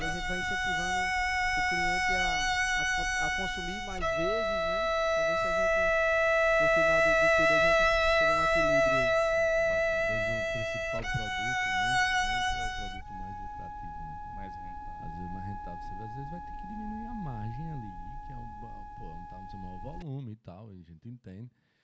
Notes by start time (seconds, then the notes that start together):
0.00 F#5
4.01 E5
11.03 F#5
13.00 G#5